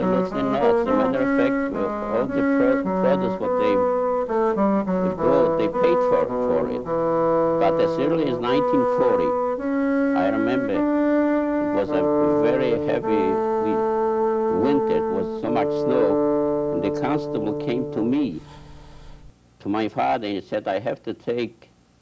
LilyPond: \new Staff \with { instrumentName = "bassoon" } { \time 4/4 \tempo 4 = 105 fis8 gis8 ais8 c'8 cis'4 gis4 | cis'4 fis4 b4. a8 | g8 fis8 e4 b4 b,4 | e2~ e8. b4~ b16~ |
b8. cis'2 d'4~ d'16~ | d'8. d2 a4~ a16~ | a2. d4~ | d1 | }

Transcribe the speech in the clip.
Absolutely not. As a matter of fact, all the pro- produce what they bought, they paid for, for it. But as early as 1940, I remember it was a very heavy we, winter. It was so much snow, and the constable came to me, to my father, and he said, I have to take